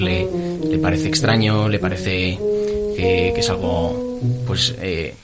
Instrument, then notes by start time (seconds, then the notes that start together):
tuba
0.01 F#3
0.31 F3
0.58 D#3
1.21 C#3
1.80 F#3
2.38 G#3
3.01 A#3
3.61 B3
4.21 B2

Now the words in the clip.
le, le parece extraño, le parece que, es algo pues eh,